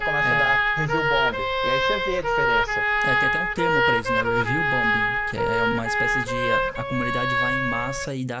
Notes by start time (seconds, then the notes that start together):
0.00 G#4
0.88 A#4
1.32 C5
2.23 A#4
2.66 G#4
3.57 A#4
4.04 C5
4.24 A#4
4.44 G#4
5.36 A#4
5.84 G#4
6.27 C5
6.74 C#5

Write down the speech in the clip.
começa É. a dar review bomb. E aí você vê a diferença. É, tem até um termo pra isso, né? Review bombing, que é uma espécie de a, a comunidade vai em massa e dá